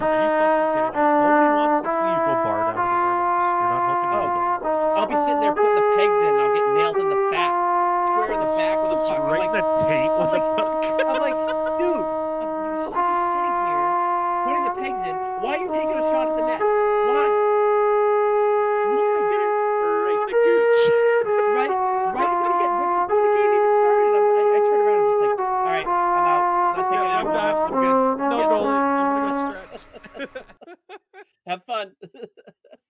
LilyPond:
\new Staff \with { instrumentName = "trombone" } { \time 4/4 \tempo 4 = 65 dis'4 d'4 e'4 f'4~ | f'4 dis'8 d'8 gis'4. g'8 | f'4 dis'2.~ | dis'2 f'2 |
fis'4 dis'4 gis'2~ | gis'2 ais'4 gis'8 fis'8 | f'4 gis'2~ gis'8 fis'8 | f'4 fis'8 dis'8 c'8 cis'16 dis'16 cis'4 | }